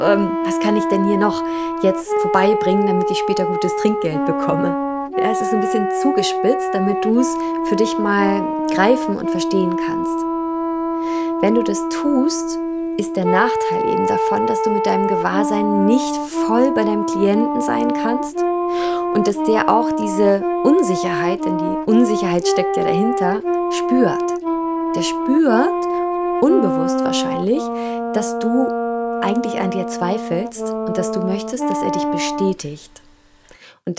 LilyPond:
\new Staff \with { instrumentName = "saxophone" } { \time 4/4 \tempo 4 = 59 e'2 gis'2 | cis'4 fis'2 e'4 | dis'4 e'2.~ | e'4 a'2 d'4 |
e'4 d'4 f'4 dis'4 | f'4 dis'8 f'8 g'4 f'4 | e'4 f'4 c'4 ais4~ | ais2 a4 d'4 | }